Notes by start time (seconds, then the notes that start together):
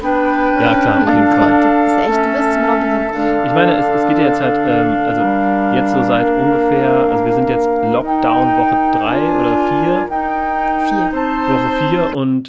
0.00 B3 D4 B4 G5
0.53 C#4
1.05 D4 A4 F5
2.06 A3 C#4 E5
3.11 D3 D4 F5
5.17 G3 A#4
6.20 A#3
8.01 D#4 G5
9.03 D4 G#5
9.10 F4
10.09 D#4 G5
11.12 C4 C5 A5